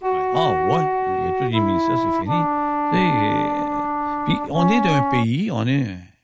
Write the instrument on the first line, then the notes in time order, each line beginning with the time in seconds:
saxophone
0.01 F#4
1.50 E4
2.23 D4
4.49 C#4